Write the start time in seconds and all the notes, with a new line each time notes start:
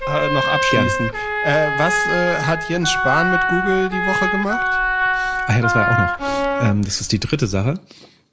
0.00 C5
1.12 G#4
2.81 F#4
3.90 G#4
4.47 F#4
5.60 F4
6.19 C#4